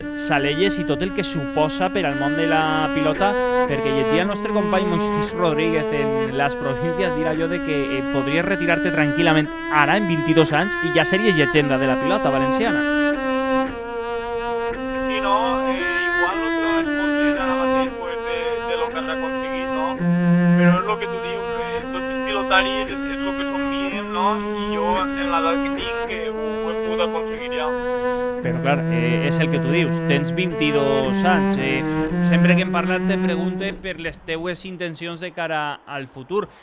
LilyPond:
\new Staff \with { instrumentName = "cello" } { \time 4/4 \tempo 4 = 57 d'4 cis'4 d'8 cis'8 b8 a8 | gis4 a4 b4 cis'4 | d'4 e'4 f'4 c'4 | d'8 c'8 ais4 c'4 f'8 e'8 |
d'8 c'8 ais4 c'4 f8. ais16~ | ais8. c'4 cis'4 gis4 cis'16~ | cis'8 ais16 a4~ a16 b4 e4~ | e4 a8 g8 dis8 f8 fis4 | }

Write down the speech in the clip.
Salelles i tot el que suposa per al món de la pilota, perquè llegia el nostre company Moisés Rodríguez en les províncies dir allò de que eh, podries retirar-te tranquil·lament ara, en 22 anys, i ja series llegenda de la pilota valenciana. Sí, no? Eh, igual no te dones compte ara mateix pues, de, de lo que has aconseguit, no? però és el que tu dius, eh, tots els pilotaris és el que somiem, no? I jo, en l'edat que tinc, eh, ho, ho he pogut aconseguir ja. Però, clar, eh, és el que tu dius. Tens 22 anys. Eh, sempre que hem parlat te pregunte per les teues intencions de cara al futur,